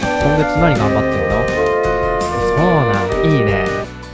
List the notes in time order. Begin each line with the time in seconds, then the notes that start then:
0.00 B3 D4 D5 G5
0.41 F5
0.78 C4 G4 C5 D#5
1.17 A#3
1.54 A3 F4
2.30 A#3 A#4 D5
3.08 G3 G4 D#5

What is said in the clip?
今月何頑張ってんの？そうなん、いいね。